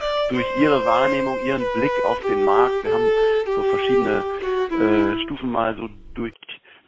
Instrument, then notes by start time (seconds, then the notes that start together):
violin
0.00 D5
0.34 C5
1.58 B4
2.22 G4
2.84 A4
3.46 G4
4.41 F#4
4.70 E4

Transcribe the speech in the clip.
durch Ihre Wahrnehmung, Ihren Blick auf den Markt. Wir haben so verschiedene äh, Stufen mal so